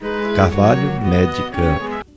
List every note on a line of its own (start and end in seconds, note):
0.01 0.50 G#3
0.01 0.52 G#3
0.01 0.24 D#4
0.01 0.50 B4
0.24 0.49 E4
0.50 1.01 F#3
0.50 1.02 A#3
0.50 1.53 F#4
0.50 1.00 C#5
1.02 1.53 B3
1.02 1.52 B3
1.02 1.51 D#5
1.51 1.80 A#3
1.51 1.77 C#4
1.51 1.78 G4
1.51 1.90 C#5
1.79 2.02 G#3
1.79 2.02 B3
1.79 2.02 G#4
1.90 2.02 E5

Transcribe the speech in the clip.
Carvalho, médica